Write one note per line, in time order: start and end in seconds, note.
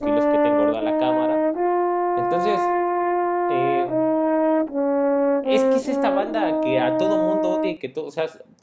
0.01 0.77 D4
0.77 1.54 D#4
1.54 3.88 F4
3.88 4.66 D#4
4.66 5.43 C#4
5.43 5.82 C4
5.84 6.23 C#4
6.26 7.77 D#4